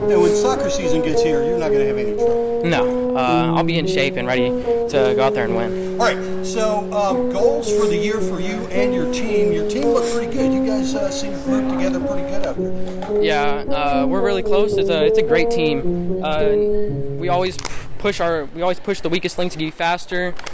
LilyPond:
\new Staff \with { instrumentName = "tuba" } { \time 4/4 \tempo 4 = 110 gis4 cis'8 b8 ais4 gis4 | ais4 b4 e4 fis4 | b8 ais8 gis4 fis2~ | fis4 b8 ais8 gis4 fis4 |
b4 gis4 ais4 c'4 | cis'4 c'4 cis'4 fis4 | gis4 cis'8 c'8 ais8 gis8 g8 a8 | ais4 f8 fis8 gis4 cis4 | }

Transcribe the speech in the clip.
And when soccer season gets here, you're not going to have any trouble. No, uh, I'll be in shape and ready to go out there and win. All right. So um, goals for the year for you and your team. Your team looked pretty good. You guys uh, seem grouped together pretty good out there today. Yeah, uh, we're really close. It's a it's a great team. Uh, we always push our we always push the weakest link to be faster.